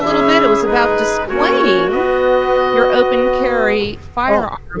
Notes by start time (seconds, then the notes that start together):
0.00 C#4 E4 E5
0.06 G#4
0.65 G#3 D#4 B4
1.27 A#3 C#4 F#4 C#5
1.91 B3 D#5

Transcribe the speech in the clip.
little bit? It was about displaying your open carry firearm oh,